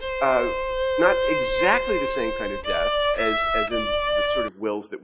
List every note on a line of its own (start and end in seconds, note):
0.00 2.63 C5
2.64 3.16 D5
3.17 3.70 E5
3.70 4.48 D5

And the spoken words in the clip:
uh, not exactly the same kind of death as, as in the sort of wills that